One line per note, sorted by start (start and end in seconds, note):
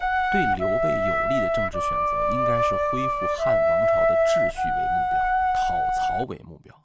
0.00 0.56 F#5
0.58 1.71 E5
1.72 3.38 D5
3.38 4.51 E5
4.54 6.24 F#5